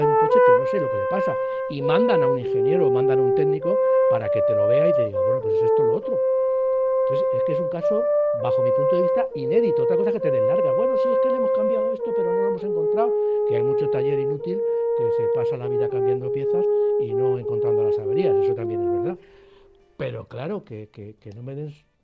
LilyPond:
\new Staff \with { instrumentName = "horn" } { \time 4/4 \tempo 4 = 100 a'8 b'8 c''2 b'4 | g'2 c''4 d''4~ | d''8 c''8 a'4 c''2~ | c''4 d''4 c''4. ais'8~ |
ais'4 c''2. | ais'4 gis'2. | ais'2 gis'8 g'8 gis'4~ | gis'8 g'8 gis'4 g'4 f'4 | }